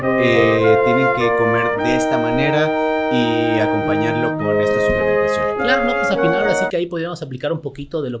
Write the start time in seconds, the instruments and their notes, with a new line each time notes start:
0.00 tuba C4, trombone G4, horn C5, trumpet D#5
0.32 tuba A#3
0.59 tuba A3, trombone F4, trumpet F5
1.18 tuba A#3, horn A#4, trumpet D5
1.74 trombone D#4, tuba D#4, trumpet G5
3.81 tuba D#3
4.38 tuba G#3, horn C5, trumpet D#5
4.99 trombone G#4
5.58 tuba C#4, horn C#5, trumpet F5
6.12 tuba A#3, trombone C#4, trumpet F#5
6.43 trombone D#4